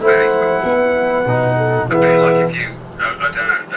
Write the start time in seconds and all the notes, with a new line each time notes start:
0.00 A3 E4 C5 F#5
0.63 B3 B4
1.25 B2 D#4
1.57 A4
1.88 E3 B3 G#4 E5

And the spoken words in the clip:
Facebook for. A bit like if you, I don't know,